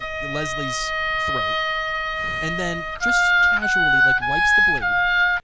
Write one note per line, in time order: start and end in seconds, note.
0.00 2.98 D#5
3.00 3.60 F5
3.61 4.21 F#5
4.21 4.81 G#5
4.81 5.40 F5